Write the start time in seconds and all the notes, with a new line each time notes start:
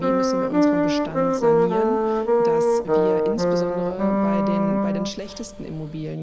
0.00 C4
0.51 D4
1.14 C4
1.40 A#3
1.68 A3
2.25 A#3
2.86 D#3
3.36 F3
3.98 G3